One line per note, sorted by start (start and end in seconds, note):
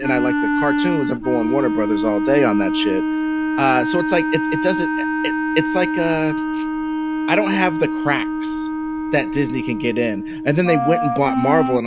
0.00 1.18 D4
1.19 10.60 D#4
10.62 11.21 A#3
11.21 11.79 C4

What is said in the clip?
and I like the cartoons, I'm going Warner Brothers all day on that shit. Uh, so it's like it it doesn't it, it's like uh I don't have the cracks that Disney can get in. And then they went and bought Marvel, and